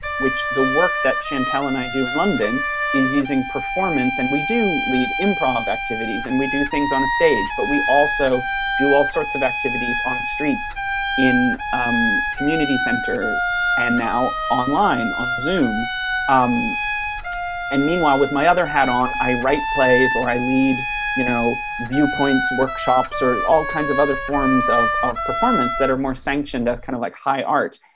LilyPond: \new Staff \with { instrumentName = "oboe" } { \time 4/4 \tempo 4 = 74 d''4. dis''8 f''4 d''4 | g''2.~ g''8. gis''16~ | gis''16 ais''4 gis''4 g''4 gis''8.~ | gis''4~ gis''16 g''4 gis''4 fis''8.~ |
fis''16 f''4 dis''4 f''4 fis''8.~ | fis''16 gis''4 f''4.~ f''16 fis''8 gis''8 | a''4 gis''2 fis''4 | e''8 d''8 cis''4 d''4 e''4 | }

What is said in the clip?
which the work that chantel and i do in london is using performance and we do lead improv activities and we do things on a stage but we also do all sorts of activities on streets in um, community centers and now online on zoom um, and meanwhile with my other hat on i write plays or i lead you know viewpoints workshops or all kinds of other forms of, of performance that are more sanctioned as kind of like high art